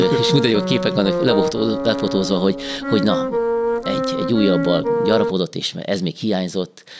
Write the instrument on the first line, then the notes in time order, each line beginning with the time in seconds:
bassoon
0.00 A#3
0.52 F#3
1.03 F3
1.26 D#3
1.53 C#3
2.80 C#4
3.07 C4
3.31 A#3
3.82 C4
4.32 C#4
4.83 A#3